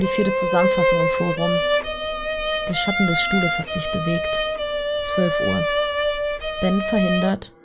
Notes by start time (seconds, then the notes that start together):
0.00 C5
1.36 D5
1.83 D#5
2.72 F5
3.67 D#5
4.57 D5
6.40 D#5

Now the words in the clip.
die vierte Zusammenfassung im Forum. Der Schatten des Stuhles hat sich bewegt. 12 Uhr. Ben verhindert,